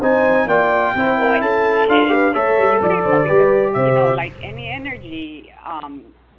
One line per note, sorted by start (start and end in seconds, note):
0.00 0.46 C4
0.00 0.48 D#4
0.00 0.47 C5
0.00 0.48 G#5
0.46 0.92 A#3
0.46 0.96 F4
0.46 0.94 D5
0.46 1.41 G5
0.94 1.41 C4
0.94 1.89 E4
0.94 1.18 C5
1.18 1.41 A#4
1.41 1.87 C#4
1.41 2.11 A4
1.41 1.88 A5
1.87 2.34 D4
1.87 2.09 F4
1.87 2.34 F5
2.09 2.32 G4
2.09 2.33 B4
2.33 2.57 A3
2.33 3.27 A4
2.33 2.80 C#5
2.33 2.81 E5
2.57 2.81 G3
2.81 3.05 F3
2.81 3.05 D5
2.81 3.73 D5
3.05 3.28 D3
3.05 3.25 C5
3.25 3.75 G3
3.25 4.21 G4
3.25 3.72 B4
3.73 4.22 C3
3.73 4.22 C5
3.73 4.20 E5